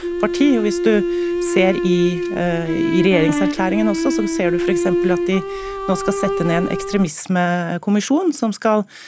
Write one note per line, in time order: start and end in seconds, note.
0.00 2.65 F4
2.66 3.10 E4
3.10 3.54 D4
3.57 4.43 E4
4.43 5.31 F4
5.31 7.07 G4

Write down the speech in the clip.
parti. Og Hvis du ser i, uh, i regjeringserklæringen også, så ser du f.eks. at de nå skal sette ned en ekstremismekommisjon som skal